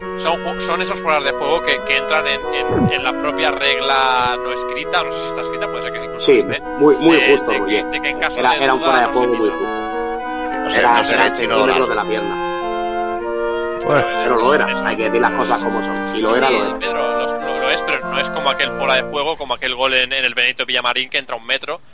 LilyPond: <<
  \new Staff \with { instrumentName = "flute" } { \time 4/4 \tempo 4 = 100 cis''2 dis''4 e''4 | fis''4 e''2 dis''4 | e''2. fis''4~ | fis''2 gis''2 |
fis''2 f''4 c''4 | gis''4 f''4 d''8 dis''8 f''4 | dis''4 d''8 c''8 ais'4 c''4 | d''4 c''2 d''4 | }
  \new Staff \with { instrumentName = "oboe" } { \time 4/4 ais'2 b'2~ | b'4. ais'8 b'2~ | b'1~ | b'2. cis''4~ |
cis''4 b'8 a'8 gis'4 ais'8 c''8~ | c''2 ais'4 c''4 | ais'4 a'4 g'4 f'8 dis'8 | d'4 g'4 f'2 | }
  \new Staff \with { instrumentName = "clarinet" } { \time 4/4 fis'2. gis'4 | fis'4 e'8 fis'8 gis'4 fis'4 | gis'2. dis'4~ | dis'2 e'2~ |
e'4 dis'4 e'8 f'8 g'4 | f'1 | ais8 c'8 d'2 c'4 | ais2 a4 f4 | }
  \new Staff \with { instrumentName = "bassoon" } { \time 4/4 fis2 b4 gis4 | dis4 cis'4 b2 | e2. b4~ | b2 e'8 dis'8 cis'8 b8 |
a8 ais8 b8 c'8 cis'4 e4 | f4 a4 ais4. a8 | g4 fis4 g4 a4 | ais4 dis4 f4 ais,4 | }
>>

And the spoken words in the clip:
Son, ju- son esos fueras de juego que, que entran en, en- en la propia regla no escrita, no sé si está escrita, puede ser que incluso Sí, esté. muy, muy de- justo, de que- Roger. de que en caso Era, de era un duda fuera de no juego muy justo. Sí, no sé, Era, no sé lo centímetros dan. de la pierna. Bueno, Pero lo era. Eso. Hay que decir las cosas como son. Si lo era, Sí, lo era. Pedro, lo, lo es, pero no es como aquel fuera de juego, como aquel gol en, en el Benito Villamarín que entra un metro.